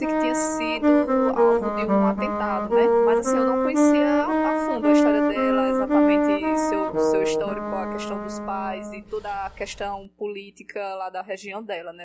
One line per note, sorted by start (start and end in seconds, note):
0.00 0.80 D#4
0.80 1.06 D4
1.06 1.33 C4
1.35 1.60 A#3
1.60 1.86 G#3
1.87 2.13 G3
2.16 2.69 G#3
2.69 3.22 A#3
3.23 3.72 C4
3.72 4.26 D4
4.26 4.79 D#4
4.81 5.34 D4
5.34 5.87 C4
5.87 6.40 D4
6.40 6.92 D#4
6.92 7.44 D#3
7.44 9.04 G#3